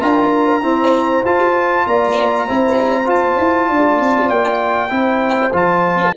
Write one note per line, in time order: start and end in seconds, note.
0.00 0.62 D4
0.00 0.61 F4
0.00 0.63 A#4
0.00 1.24 A#5
0.62 1.24 C4
0.62 1.24 E4
0.62 1.87 C5
1.24 1.85 F4
1.24 2.47 F4
1.24 1.86 A5
1.86 2.48 A#3
1.86 2.46 D5
1.86 3.09 A#5
2.46 3.07 C4
2.46 3.05 E4
2.46 3.68 C5
3.05 4.89 F4
3.05 3.38 F4
3.05 4.29 A5
3.39 3.69 E4
3.68 4.00 D4
3.68 4.90 D5
4.00 4.29 C4
4.29 4.90 A#3
4.29 5.52 G5
4.89 5.51 C4
4.89 5.51 E4
4.89 6.12 C5
5.52 6.12 F3
5.52 6.12 F4
5.52 6.12 A5